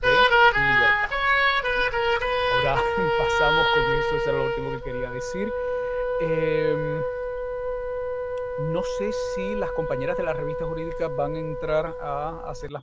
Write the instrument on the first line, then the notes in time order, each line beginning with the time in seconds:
oboe
0.03 B4
0.30 A#4
0.52 G#4
1.11 C#5
1.63 B4
1.92 A#4
2.20 B4
2.74 A#4
4.80 B4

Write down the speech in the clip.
de libertad. Ahora pasamos con eso, eso era lo último que quería decir. Eh, no sé si las compañeras de la revista jurídica van a entrar a hacer las